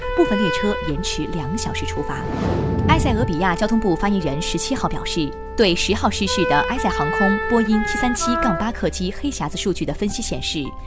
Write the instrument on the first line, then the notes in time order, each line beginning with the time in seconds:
oboe
0.00 B4
0.93 A4
6.26 B4
6.75 A4
7.70 G#4
8.18 E4